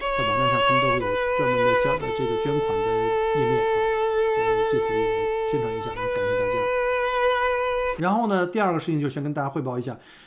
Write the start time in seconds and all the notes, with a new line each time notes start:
0.00 C#5
0.99 B4
2.00 A4
5.95 B4